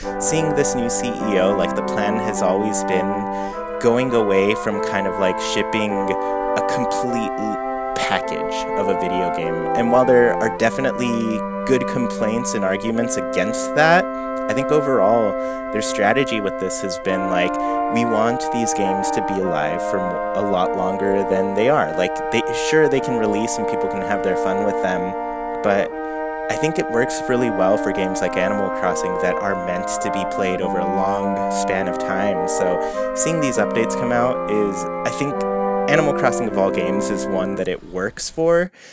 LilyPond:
<<
  \new Staff \with { instrumentName = "flute" } { \time 4/4 \tempo 4 = 51 g'4. a'8 b'2 | c''4 d''4 e''4. f''8 | g''4 d''2 e''4~ | e''2~ e''8 f''4 g''8~ |
g''8 f''2 g''4 f''8~ | f''2 g''2~ | g''4 f''4 g''8 f''8 dis''4~ | dis''4 d''2 c''4 | }
  \new Staff \with { instrumentName = "flute" } { \time 4/4 d'4 e'8 fis'8 g'4 b'4 | a'4 g'2 a'4 | g'8 a'8 b'2 c''4~ | c''2. ais'4~ |
ais'8 c''4 ais'2~ ais'8~ | ais'1 | c''2 b'4 g'4 | c''8 ais'8 gis'4 g'8 f'8 e'4 | }
  \new Staff \with { instrumentName = "trombone" } { \time 4/4 b4 c'4 d'4 e'8 f'8 | e'4 d'4 c'2~ | c'4 g'2.~ | g'2~ g'8 f'4 dis'8 |
d'8 dis'4 d'4 dis'4 d'8~ | d'2 dis'2~ | dis'4. d'16 c'16 d'4 dis'8 d'8 | c'2 b4 g4 | }
  \new Staff \with { instrumentName = "bassoon" } { \time 4/4 g,4 g2 gis4 | a4 b4 c'4 a4 | e8 f8 g2 c'4~ | c'2~ c'8 d'4 dis'8~ |
dis'8 gis4 ais4 dis4 ais8~ | ais2 dis'4~ dis'16 d'8. | c'8 ais8 gis4 g4 c'8 ais8 | gis8 g8 f4 g4 c4 | }
>>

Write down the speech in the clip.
seeing this new CEO, like the plan has always been going away from kind of like shipping a complete package of a video game. And while there are definitely good complaints and arguments against that, I think overall their strategy with this has been like we want these games to be alive for mo- a lot longer than they are. Like they sure they can release and people can have their fun with them, but I think it works really well for games like Animal Crossing that are meant to be played over a long span of time. So seeing these updates come out is I think Animal Crossing of all games is one that it works for.